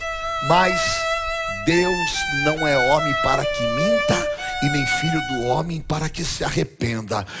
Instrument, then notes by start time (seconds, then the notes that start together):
violin
0.00 E5
1.69 A5
2.13 G5
2.57 F#5
2.97 E5
3.41 D5
4.37 F#5